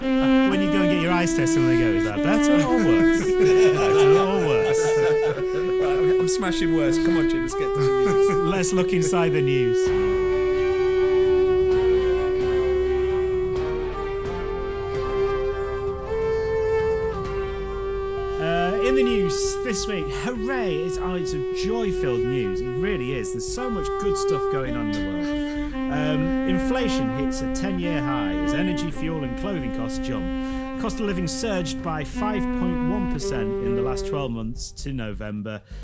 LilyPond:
\new Staff \with { instrumentName = "viola" } { \time 4/4 \tempo 4 = 56 c'8 d'8 e'4 d'8 e'8 fis'8 g'8 | a'4 fis'4 e'4 g'4 | fis'1~ | fis'4 g'2 a'4 |
g'2. fis'4~ | fis'2 g'4 d'4 | c'2 d'4 c'4~ | c'2 b4 g4 | }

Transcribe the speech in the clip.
when you go and get your eyes tested and they go, is that better or worse? better or worse? Right, I'm, I'm smashing worse. Come on, Jim. Let's get to the news. Let's look inside the news. Uh, in the news this week, hooray! It's oh, it's a joy-filled news. It really is. There's so much good stuff going on in the world. Um, inflation hits a 10-year high as energy, fuel, and clothing costs jump. Cost of living surged by 5.1% in the last 12 months to November,